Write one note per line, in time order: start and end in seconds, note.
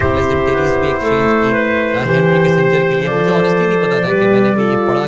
0.00 0.52 C4
0.00 2.02 E4
0.00 1.01 G4
0.00 3.04 C5
0.52 1.00 B3
1.00 2.02 A3
1.00 1.51 A4
1.51 2.02 B4
2.04 3.05 E3
2.04 3.07 G4
2.04 4.07 C5
3.05 4.06 F3
3.05 4.06 A4
3.05 5.07 D5
4.06 5.07 G3
4.06 4.56 G4
4.06 4.56 B4
4.56 5.07 F4
4.56 5.07 A4